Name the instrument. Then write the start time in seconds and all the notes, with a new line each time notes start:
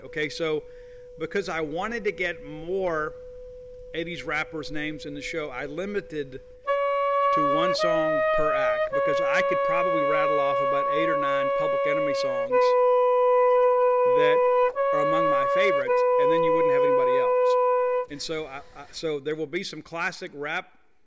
saxophone
0.00 B4
6.65 C#5
7.77 D#5
8.89 C#5
12.49 B4
14.73 C#5
15.84 B4